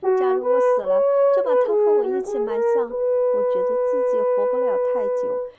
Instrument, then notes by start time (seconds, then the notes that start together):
horn
0.02 F#4
0.41 B4
0.83 C#5
1.44 B4
1.65 G#4
2.03 F#4
2.26 G#4
2.46 A#4
2.90 B4